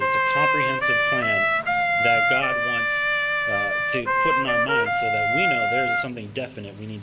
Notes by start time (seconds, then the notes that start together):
0.00 C5
0.81 D5
1.21 E5
1.66 F5
2.41 D5
4.05 C5
4.46 D5
4.68 A#4
4.85 F5